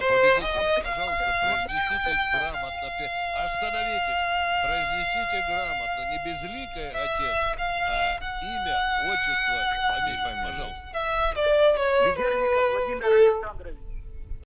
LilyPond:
\new Staff \with { instrumentName = "violin" } { \time 4/4 \tempo 4 = 143 c''4 dis''4 f''2 | g''2 f''2~ | f''1~ | f''1~ |
f''8 e''4. f''4. fis''8~ | fis''1~ | fis''2 e''4 d''4 | cis''4 b'2 a'4 | }